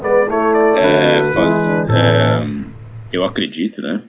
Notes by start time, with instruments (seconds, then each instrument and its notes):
0.00 tuba G#3, trombone B3, horn B4, trumpet D5
0.27 trombone A3, tuba A3, horn E4, trumpet C#5
0.53 trumpet D5
0.80 tuba D3, horn F#4, trumpet B4
1.33 tuba E3, trombone G#3, horn E4
1.62 horn D4
1.87 tuba A2, trombone E3, horn C#4, trumpet A4